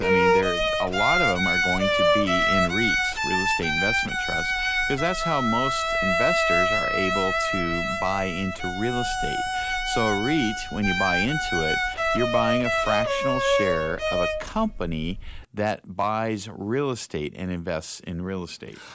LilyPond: \new Staff \with { instrumentName = "violin" } { \time 4/4 \tempo 4 = 133 ais'4 dis''4 f''4 fis''4 | d''4 e''4 fis''4 a''4 | g''4 fis''2 e''4~ | e''1~ |
e''2. fis''4~ | fis''1 | g''4 fis''4. e''8 dis''4 | e''8 dis''8 cis''2 dis''4 | }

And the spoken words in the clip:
I mean, there a lot of them are going to be in REITs, real estate investment trusts, because that's how most investors are able to buy into real estate. So a REIT, when you buy into it, you're buying a fractional share of a company that buys real estate and invests in real estate.